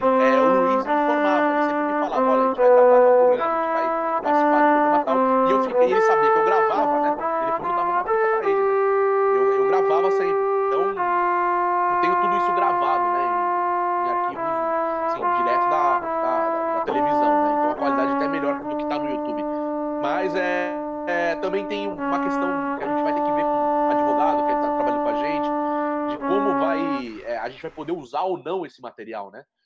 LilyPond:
\new Staff \with { instrumentName = "trombone" } { \time 4/4 \tempo 4 = 71 c'4 d'4. c'8 b4 | e'4 d'4 c'8. b16 a'4 | d'8 e'8 f'8 a'8 g'2~ | g'4 f'2.~ |
f'4 e'4 f'4 e'4 | d'4 cis'4 d'2~ | d'2 cis'4 d'4~ | d'2. cis'4 | }